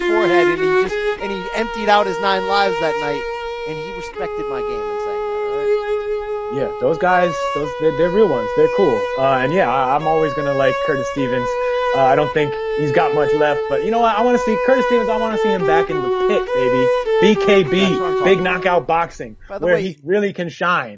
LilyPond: \new Staff \with { instrumentName = "violin" } { \time 4/4 \tempo 4 = 102 f'4 fis'8 gis'8 ais'2~ | ais'2. gis'4~ | gis'1 | cis''4 b'2.~ |
b'4 cis''2 b'4~ | b'4 a'2. | b'2 a'8 g'8 fis'4 | b'4 a'8 g'8 fis'2 | }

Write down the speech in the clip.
forehead and he just and he emptied out his nine lives that night, and he respected my game in saying that. All right. Yeah, those guys, those they're, they're real ones. They're cool. Uh, and yeah, I, I'm always gonna like Curtis Stevens. Uh, I don't think he's got much left, but you know what? I want to see Curtis Stevens. I want to see him back in the pit, baby. BKB, big about. knockout boxing, By the where way- he really can shine.